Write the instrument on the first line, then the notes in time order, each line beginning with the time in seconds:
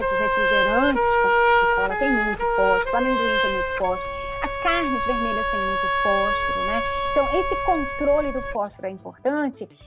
oboe
0.00 C5
0.94 A#4
1.89 G#4
2.39 A#4
2.85 C5
3.83 C#5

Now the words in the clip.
Esses refrigerantes com, com cola tem muito fósforo, amendoim tem muito fósforo, as carnes vermelhas têm muito fósforo, né? Então, esse controle do fósforo é importante